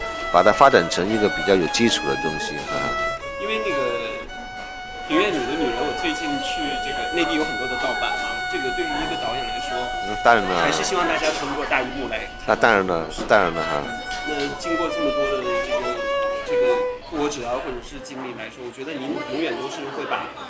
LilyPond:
\new Staff \with { instrumentName = "violin" } { \time 4/4 \tempo 4 = 113 e''2 fis''4 gis''4~ | gis''4 e''4 cis''2 | fis''1~ | fis''1~ |
fis''1~ | fis''1~ | fis''4. e''8 fis''4. e''8 | d''4 cis''8 d''16 e''16 cis''4 b'4 | }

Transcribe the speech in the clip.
把它发展成一个比较有基础的东西啊。因为那个《庭院里的女人》，我最近去这个内地有很多的盗版嘛，这个对于一个导演来说，嗯，当然了还，是希望大家通过大荧幕来。那当然了，当然了哈。那经过这么多的这个这个波折啊，或者是经历来说，我觉得您永远都是会把